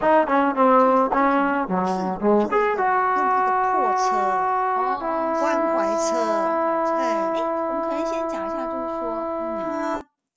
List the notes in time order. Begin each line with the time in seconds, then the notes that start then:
0.01 D#4
0.27 C#4
0.55 C4
1.12 C#4
1.68 F#3
2.20 G#3
2.51 G#4
2.77 F#4
5.00 E4